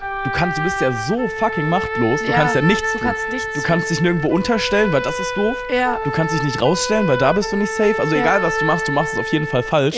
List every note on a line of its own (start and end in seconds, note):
0.00 1.17 G4
1.17 4.29 A4
4.29 5.84 B4
5.84 6.62 A4
6.64 7.40 B4
7.40 9.74 A4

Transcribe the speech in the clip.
Du kannst, du bist ja so fucking machtlos, du Ja, kannst ja nichts du tun. kannst nichts Du kannst dich nirgendwo unterstellen, weil das ist doof. Ja. Du kannst dich nicht rausstellen, weil da bist du nicht safe. Also Ja. egal was du machst, du machst es auf jeden Fall falsch.